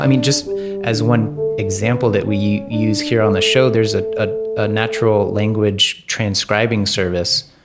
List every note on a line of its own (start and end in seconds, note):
0.01 0.45 D4
0.45 0.90 G3
0.90 1.35 D3
1.35 1.81 A3
1.82 2.25 B3
2.25 2.71 C#4
2.71 3.16 D4
3.17 5.67 A3